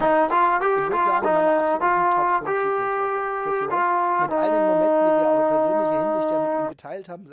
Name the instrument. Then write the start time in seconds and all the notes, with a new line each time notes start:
trombone
0.00 D#4
0.30 F4
0.60 G4
0.92 F4
1.24 D#4
1.80 F4
2.46 G4
3.70 F4
4.29 D#4